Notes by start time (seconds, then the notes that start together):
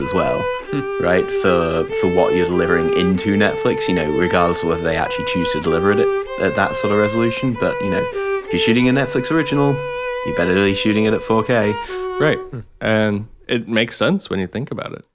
0.00 B4
0.66 G4
1.89 A4
2.52 G4
3.15 A4
5.02 B4
5.65 G4
6.26 C5
7.54 B4
8.12 G4
8.47 A4
8.76 B4
11.59 A#4
11.88 F#4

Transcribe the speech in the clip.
as well, hmm. right? For for what you're delivering into Netflix, you know, regardless of whether they actually choose to deliver it at, at that sort of resolution. But you know, if you're shooting a Netflix original, you better be shooting it at 4K. Right. Hmm. And it makes sense when you think about it.